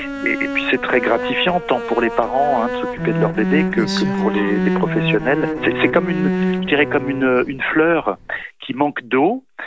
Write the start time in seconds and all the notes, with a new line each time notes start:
0.00 C#4
0.74 B3
1.49 A#3
2.23 B3
2.97 E3
3.35 F#3
3.72 G3
4.46 F#3
4.82 E3
5.19 D#3
5.56 B2
5.93 F#3
6.67 B2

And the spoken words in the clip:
et, et puis c'est très gratifiant tant pour les parents hein, de s'occuper de leur bébé que, que pour les, les professionnels. C'est comme une, je dirais comme une, une fleur qui manque d'eau.